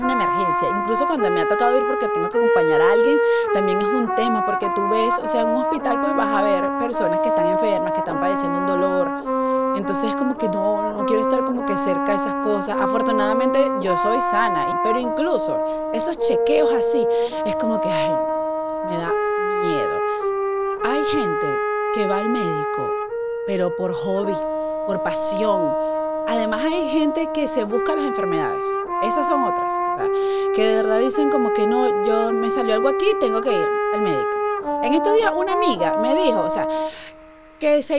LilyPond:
\new Staff \with { instrumentName = "trombone" } { \time 4/4 \tempo 4 = 52 f'4 gis'4 ais'4 gis'8 fis'8 | f'8 dis'8 cis'4 dis'4 cis'4 | c'8 cis'8 dis'8 c'8 cis'4 c'4 | f'4 dis'4 ais4 dis'4~ |
dis'8 gis'4 g'8 gis'2 | ais'4 dis'2. | g'4 f'4 g'4 gis'4 | g'4 gis'4 d'8 dis'16 f'16 dis'4 | }